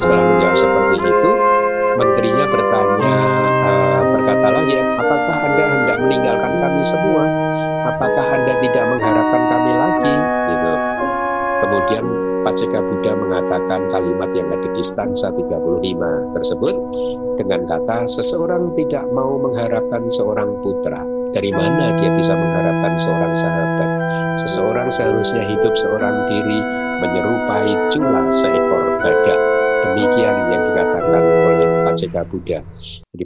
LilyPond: <<
  \new Staff \with { instrumentName = "trumpet" } { \time 4/4 \tempo 4 = 60 f''4 c''4 d''4 c''4 | dis''4 f''4 g''2 | gis''4 ais''4 gis''2 | fis''1~ |
fis''1~ | fis''4. gis''2~ gis''8 | g''2 fis''2 | e''4 fis''2 e''4 | }
  \new Staff \with { instrumentName = "horn" } { \time 4/4 gis'8 ais'8 c''4. b'8 g'4~ | g'4 ais'2. | b'4 dis''2 cis''4 | ais'2. b'4~ |
b'1~ | b'1~ | b'2.~ b'8 a'8 | g'4 c''4 b'8 a'8 gis'4 | }
  \new Staff \with { instrumentName = "trombone" } { \time 4/4 c'4 f'4 g'8 f'8 dis'4~ | dis'4 d'4 dis'2~ | dis'4 fis'2 f'4 | cis'2. dis'4~ |
dis'1~ | dis'4. e'2~ e'8~ | e'2. dis'4 | e'2 dis'4 b4 | }
  \new Staff \with { instrumentName = "tuba" } { \time 4/4 f8 g8 gis4 g4 c4 | c'4 ais8 gis8 g8 f8 dis4 | gis4 dis'4 b4 cis'4 | fis2. b4~ |
b1~ | b4. e2~ e8~ | e8 fis8 g8 a8 b2 | c'8 b8 a4 b4 e4 | }
>>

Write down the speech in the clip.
setelah menjawab seperti itu, menterinya bertanya e, berkata lagi, apakah Anda hendak meninggalkan kami semua? Apakah Anda tidak mengharapkan kami lagi? Gitu. Kemudian Paceka Buddha mengatakan kalimat yang ada di stansa 35 tersebut, dengan kata seseorang tidak mau mengharapkan seorang putra. Dari mana dia bisa mengharapkan seorang sahabat? Seseorang seharusnya hidup seorang diri menyerupai cula seekor badak. Demikian yang dikatakan oleh Paceka Buddha. Jadi